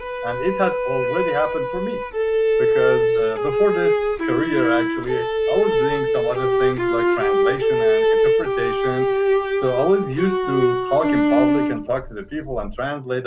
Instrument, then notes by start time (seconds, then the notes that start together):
violin
0.00 B4
2.11 A4
3.36 G#4
4.19 E4
5.07 A4
6.34 G4
6.77 F4
7.19 G4
7.60 A4
8.44 G4
10.17 F#4
11.00 D4